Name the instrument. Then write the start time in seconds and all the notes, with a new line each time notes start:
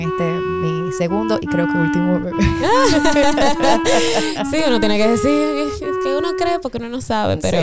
clarinet
0.00 F#4
1.05 E4
1.43 D4
2.28 E4
2.69 D4
3.51 E4
4.12 D#4
4.34 C#4
4.53 D#4
4.96 G#4
5.79 F#4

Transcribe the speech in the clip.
este, mi segundo y creo que último bebé. sí, uno tiene que decir que uno cree porque uno no sabe, pero...